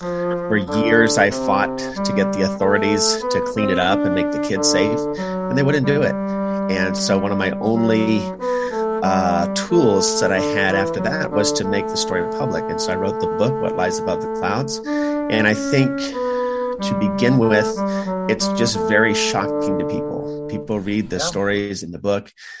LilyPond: \new Staff \with { instrumentName = "bassoon" } { \time 4/4 \tempo 4 = 93 f4 d4 c4 g4 | a4 b8 c'8 d'4 d4 | fis4 g2. | fis4 b8 a8 g4 a4 |
d8 e8 fis8 d8 a2~ | a2. d'4 | cis'4 b4 g4 a8 g8 | fis8 g8 a4 d2 | }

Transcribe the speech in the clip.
for years, I fought to get the authorities to clean it up and make the kids safe, and they wouldn't do it. And so, one of my only uh, tools that I had after that was to make the story public. And so I wrote the book, What Lies Above the Clouds. And I think to begin with, it's just very shocking to people. People read the yeah. stories in the book